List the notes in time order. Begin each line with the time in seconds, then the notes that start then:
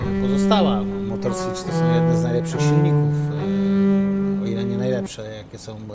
0.02 G3
1.26 F#3
1.69 E3
2.55 D3
3.39 G3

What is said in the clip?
pozostała. No, Motor Switch to są jedne z najlepszych silników, e, o ile nie najlepsze, jakie są